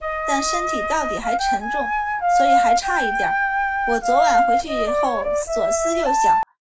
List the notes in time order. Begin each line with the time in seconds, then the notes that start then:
0.00 D#5
1.22 F5
1.38 G5
1.60 G#5
2.20 F5
2.81 G5
4.01 F5
4.66 D#5
4.86 D5
5.04 C#5
5.23 D5
5.46 E5
6.05 A5